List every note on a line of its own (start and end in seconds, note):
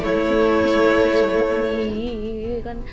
0.00 1.88 A3
0.00 1.89 A3
0.00 1.90 E4
0.00 1.91 C#5